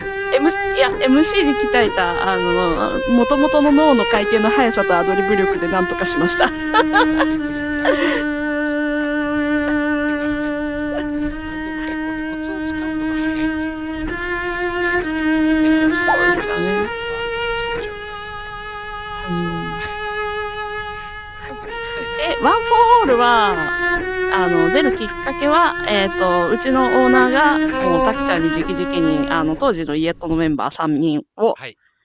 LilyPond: \new Staff \with { instrumentName = "cello" } { \time 4/4 \tempo 4 = 65 g'4 gis'4 ais'4 c''4 | ais'8 gis'8 g'4 f'4 dis'4 | d'1~ | d'16 dis'2. f'8.~ |
f'16 dis'4 f'8 gis'8 ais'4 gis'8.~ | gis'2.~ gis'8 ais'8~ | ais'4 gis'8 f'8 fis'4 f'4~ | f'4 fis'8 dis'8 c'8 cis'16 dis'16 cis'4 | }